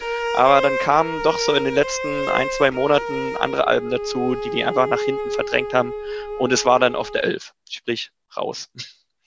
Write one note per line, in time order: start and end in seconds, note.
0.00 0.43 A#4
0.44 0.89 C5
0.91 1.81 A#4
1.81 2.71 C5
2.72 3.60 A#4
3.60 7.21 G#4